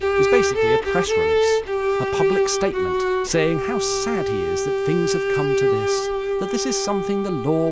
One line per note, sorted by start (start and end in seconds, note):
0.00 0.55 G4
0.55 0.82 A4
0.84 1.07 G4
1.07 1.62 A4
1.66 2.72 G4
2.72 3.27 F#4
3.31 7.71 G4